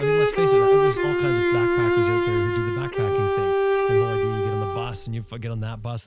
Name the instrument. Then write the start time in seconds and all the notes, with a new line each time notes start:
violin
0.00 G#4
0.35 G4
0.96 F4
2.93 G4